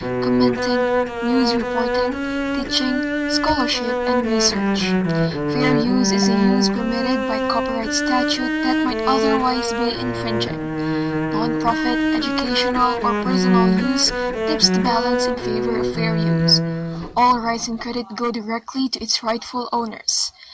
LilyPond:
\new Staff \with { instrumentName = "cello" } { \time 4/4 \tempo 4 = 113 b,4 b4 ais4 b4 | cis'4 d'2 b4 | a8 g8 fis8 e8 d4 g4~ | g8. c'2 d'4 dis'16~ |
dis'8. a4 ais4 ais,4 dis16~ | dis2 dis'4 cis'8 b8 | ais8 gis8 fis4 cis'8 b8 a8 fis8 | b4 b,4 e2 | }